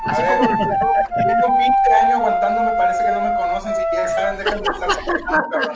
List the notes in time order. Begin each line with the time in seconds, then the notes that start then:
0.00 A5
0.70 G5
1.10 F5
1.46 G5
2.18 F5
3.62 E5